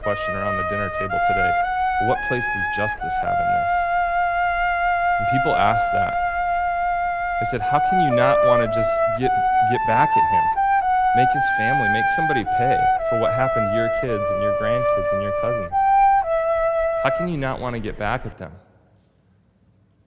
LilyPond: \new Staff \with { instrumentName = "flute" } { \time 4/4 \tempo 4 = 111 dis''2 f''4 fis''4 | gis''4. fis''8 f''2~ | f''1~ | f''2 fis''4 d''4 |
e''4 fis''4 a''4. g''8 | fis''4 g''2 fis''4 | e''2 d''2~ | d''4 g''4 e''2 | }